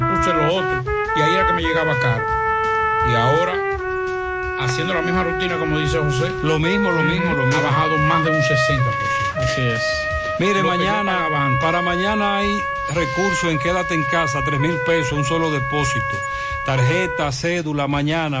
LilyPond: \new Staff \with { instrumentName = "trumpet" } { \time 4/4 \tempo 4 = 111 e'4 fis'8 gis'8 a'4 b'4 | a'2~ a'8 g'8 fis'4~ | fis'1~ | fis'16 ais'4 b'4 cis''4 dis''8.~ |
dis''16 cis''4 dis''2 cis''8.~ | cis''1 | c''4 cis''2 b'4 | cis''2. b'4 | }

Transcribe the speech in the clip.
puse lo otro, y ahí era que me llegaba caro. Y ahora, haciendo la misma rutina como dice José. Lo mismo, lo mismo, lo mismo. Ha bajado más de un 60%. Así es. Mire, Lo mañana, para mañana hay recursos en Quédate en casa, tres mil pesos, un solo depósito. Tarjeta, cédula, mañana,